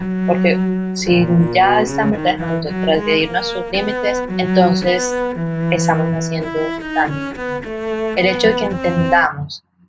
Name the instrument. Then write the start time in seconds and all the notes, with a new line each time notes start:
cello
0.00 F#3
1.08 A#2
1.61 B2
1.87 C#3
2.15 D#3
2.38 E3
2.69 F#3
2.94 G#3
3.20 A#3
3.76 B3
4.28 F#3
4.84 B3
5.35 E3
6.43 E4
6.81 D#4
7.08 C#4
7.35 B3
7.64 A3
8.18 B3
8.71 C4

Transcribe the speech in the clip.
Porque si ya estamos dejando transgredir nuestros límites, entonces estamos haciendo daño. El hecho de que entendamos